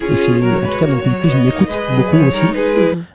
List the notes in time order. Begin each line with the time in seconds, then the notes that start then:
0.00 C#4 F4 G#4 C#5
0.40 F#3 F#4 A#4
0.64 G#3 B4
0.83 A#3 C#5
1.03 F#3
1.25 B3 D#5
1.47 A#3 D#4
1.66 G#3 G#4 B4
1.90 F#3
2.11 F3 C#5
2.32 G3 D#4 A#4
2.54 G#3 G#4 B4
2.73 E4